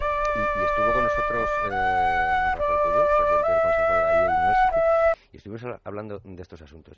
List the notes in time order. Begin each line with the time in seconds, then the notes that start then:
0.00 D5
1.69 F#5
2.58 D5
3.42 E5
4.27 F#5
4.71 E5